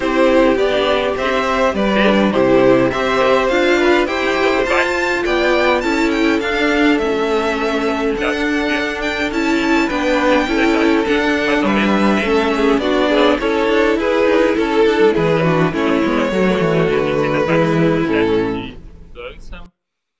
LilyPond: <<
  \new Staff \with { instrumentName = "violin" } { \time 4/4 \tempo 4 = 103 c''4 d''4 e''4 d''4 | c''4 e''4 f''4 g''4 | a''4 g''4 a''8 g''8 f''4 | e''2 fis''4. g''8 |
a''4 g''2 fis''4 | e''2 d''4 cis''4 | b'4 a'4 b'4 cis''4~ | cis''4 b'2 a'4 | }
  \new Staff \with { instrumentName = "violin" } { \time 4/4 g'2 c''4 b'4 | g'4 c''4. b'8 c''4~ | c''4 d''4 a'2~ | a'1~ |
a'4 b'4 a'2 | b'4 a'8 gis'8 fis'8 gis'8 a'4 | gis'4 a'4 gis'8 fis'8 e'4 | fis'2 e'2 | }
  \new Staff \with { instrumentName = "viola" } { \time 4/4 e'4 g'2~ g'8 d'8 | e'4 g'4 f'4 g'4 | f'2 e'4 d'4 | cis'2 d'2 |
e'4 d'4 e'4 d'4~ | d'4 cis'4 d'4 e'4~ | e'2~ e'8 d'8 cis'8 b8 | a2 gis4 cis'4 | }
  \new Staff \with { instrumentName = "cello" } { \time 4/4 c'4 b4 c'4 g4 | c4 c'4 d'4 e'4 | f'4 b4 cis'4 d'4 | a2 d'2 |
cis'4 b4 cis'4 d'4 | g4 a4 b4 cis'8 d'8 | e'8 dis'8 cis'8 d'8 e4 a8 gis8 | fis8 e8 d4 e4 a,4 | }
>>